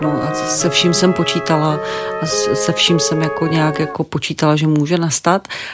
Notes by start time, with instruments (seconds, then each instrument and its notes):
0.00 tuba D#3, trombone F#4, horn C5, trumpet D#5
0.56 tuba C#3, trombone G#4, horn C#5, trumpet E5
1.68 tuba F#3, trombone A4, trumpet D#5
2.27 tuba G#3, trombone G#4, horn C5
2.85 tuba A3, horn C#5, trumpet C#5
3.40 horn C#4, trombone F#4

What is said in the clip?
No. A se vším jsem počítala a se vším jsem jako nějak jako počítala, že může nastat.